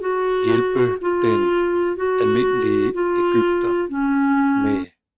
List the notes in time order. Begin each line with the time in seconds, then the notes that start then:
0.00 F#4
1.01 F4
1.96 F#4
2.93 F4
3.88 C#4